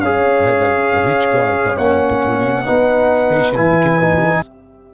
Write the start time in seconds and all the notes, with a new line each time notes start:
0.00 C#4 G#4 C#5 F5
1.77 A#3 C#4 F#5
2.64 B3 D#4 B4
3.55 E3 E4 G#5
4.00 D#4